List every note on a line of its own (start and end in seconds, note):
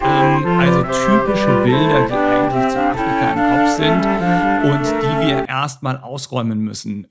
0.00 0.43 C4
0.00 0.42 E4
0.00 0.40 G4
0.00 0.62 C5
0.42 0.82 F3
0.42 0.84 F4
0.42 0.63 A4
0.62 0.84 B4
0.62 0.82 D5
0.82 1.24 C3
0.82 1.45 G4
0.82 1.26 C5
0.82 1.24 E5
1.26 1.70 G3
1.26 1.67 B4
1.26 1.68 D5
1.45 1.66 F4
1.67 2.09 A3
1.67 2.10 E4
1.67 2.09 A4
1.67 2.09 C5
2.09 2.50 B3
2.09 2.52 D4
2.09 2.93 G4
2.09 2.51 D5
2.50 2.92 C4
2.50 2.73 C4
2.50 2.73 E5
2.74 2.94 D4
2.74 2.95 F5
2.93 3.37 C#4
2.93 3.33 E4
2.93 4.82 A4
2.93 3.35 G5
3.33 3.75 D4
3.33 3.78 D4
3.33 3.77 F5
3.77 3.99 A3
3.77 4.19 C#4
3.77 4.19 E5
3.99 4.19 G3
4.19 4.40 F3
4.19 5.05 D4
4.19 4.59 F5
4.40 4.60 G3
4.59 5.44 A3
4.59 5.43 E5
4.83 5.02 A#4
5.02 5.45 C#4
5.02 5.23 A4
5.25 5.45 G4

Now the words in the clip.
Ähm, also typische Bilder, die eigentlich zu Afrika im Kopf sind und die wir erstmal ausräumen müssen.